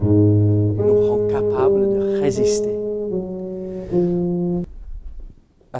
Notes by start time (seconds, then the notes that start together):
0.00 G#2
0.78 G#3
1.56 G3
2.34 G#3
3.10 F#3
3.91 F3